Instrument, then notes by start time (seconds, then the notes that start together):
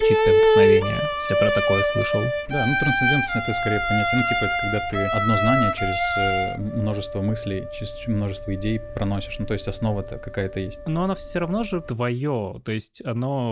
violin
0.00 A4
0.81 D5
2.50 G5
3.28 F5
4.93 E5
5.76 F5
6.58 D5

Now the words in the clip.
чистое вдохновение. Я про такое слышал. Да, ну трансцендентность— это скорее понятие, ну типа это когда ты одно знание через э, множество мыслей, через множество идей проносишь, ну то есть основа-то какая-то есть. Но она все равно же твое, то есть оно